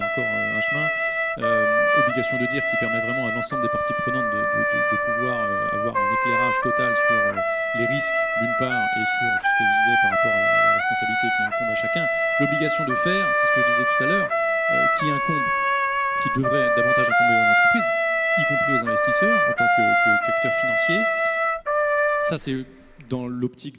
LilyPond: \new Staff \with { instrumentName = "trumpet" } { \time 4/4 \tempo 4 = 86 e''2 d''4 e''4~ | e''4 d''2.~ | d''8 c''4 d''4 e''4.~ | e''8 fis''4 g''4 e''4 fis''8~ |
fis''8 e''2 d''4.~ | d''8 e''4 cis''2 d''8~ | d''8 f''4 e''4. d''4 | f''4 e''2 d''4 | }